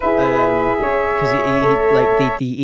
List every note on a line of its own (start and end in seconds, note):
0.00 0.80 E4
0.00 1.61 G#4
0.00 0.77 B4
0.00 2.39 E5
0.80 1.60 C#4
0.80 2.39 C#5
1.61 2.39 A3
1.61 2.39 A4